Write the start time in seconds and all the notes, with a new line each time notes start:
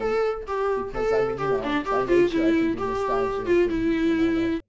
0.00 A4
0.47 G4
0.93 A4
1.38 G4
1.63 D4
1.85 G4
2.07 F4
2.31 E4
2.77 G4
3.46 F4
3.68 E4